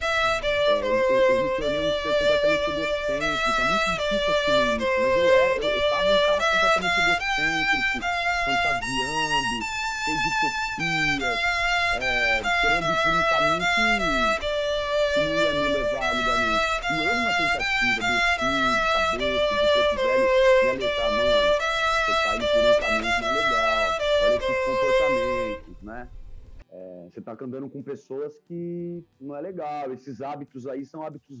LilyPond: \new Staff \with { instrumentName = "violin" } { \time 4/4 \tempo 4 = 75 e''8 d''8 c''4 d''2 | e''4 d''4 c''4 d''4 | e''8 f''8 g''4 f''4 ais''4 | a''4. g''8 f''4 g''8 f''8 |
e''4 f''8 e''8 d''2 | e''4 f''4 g''8 f''8 e''4 | d''4 c''4 d''4 e''4 | d''8 e''16 f''16 e''4 d''8 c''4. | }